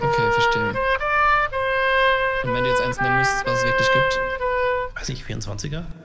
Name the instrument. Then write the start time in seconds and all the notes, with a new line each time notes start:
oboe
0.00 A#4
0.74 C5
0.99 D5
1.52 C5
2.45 B4
2.97 G4
3.45 C5
4.39 B4